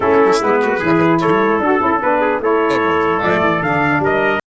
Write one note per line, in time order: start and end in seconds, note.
0.00 0.40 A3
0.00 0.40 C#4
0.00 0.61 E4
0.00 0.39 A4
0.40 0.80 G#3
0.40 0.81 B3
0.40 1.20 B4
0.62 0.79 F#4
0.79 1.21 E3
0.79 1.62 E4
0.79 1.19 G#4
1.20 1.59 A3
1.20 2.20 A4
1.20 1.60 C#5
1.59 1.79 D4
1.59 1.79 F#4
1.59 2.01 A4
1.79 2.01 C#4
1.79 1.99 E4
2.01 2.40 B3
2.01 2.41 D4
2.01 2.42 B4
2.20 2.40 G#4
2.40 3.20 A3
2.40 3.21 E4
2.40 4.03 A4
2.40 3.22 C#5
3.22 3.41 F3
3.22 3.63 A3
3.22 3.62 D5
3.41 3.61 E3
3.61 3.99 D3
3.61 4.40 D4
3.61 4.03 F5
3.99 4.39 G3
3.99 4.40 A#4
4.05 4.40 D#5